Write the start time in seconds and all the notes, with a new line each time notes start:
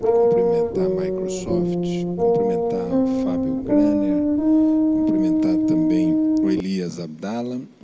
0.02 A#3
0.74 F#3
1.48 F3
2.17 A#3
2.90 C4
3.68 D4
4.37 D#4